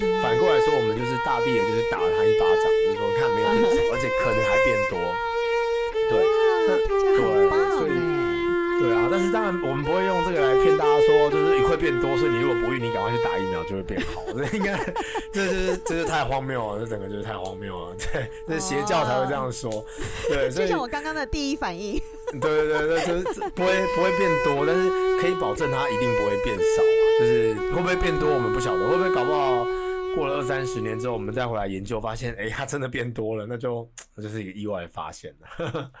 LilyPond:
\new Staff \with { instrumentName = "violin" } { \time 4/4 \tempo 4 = 61 a'4 ais'4 a'4 ais'4 | c''4 ais'4 a'4 g'4 | f'2 ais'8 g'8 a'8 g'8 | f'4 ais'4 a'2~ |
a'1~ | a'1 | b'4 fis'4 b'4 a'4 | fis'1 | }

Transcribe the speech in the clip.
反过来说，我们就是大地的，就是打了他一巴掌，就是说你看没有变少， 而且可能还变多。对，哇，听起来很棒哎。对啊，但是当然我们不会用这个来骗大家说，就是会变多，所以你如果不孕，你赶快去打疫苗就会变好。这 应该这是这是太荒谬了，这整个就是太荒谬了。对， 这邪教才会这样说。对，就像我刚刚的第一反应。对对对，就是不会不会变多，但是可以保证它一定不会变少啦。就是会不会变多，我们不晓得，会不会搞不好。过了二三十年之后，我们再回来研究，发现，哎、欸，它真的变多了，那就那就是一个意外发现了。